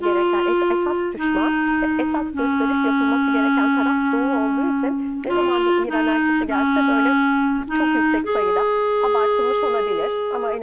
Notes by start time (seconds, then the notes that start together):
0.01 F4
1.16 D#4
2.33 C#4
5.27 F4
5.87 D#4
6.47 C#4
7.67 D#4
8.23 G#4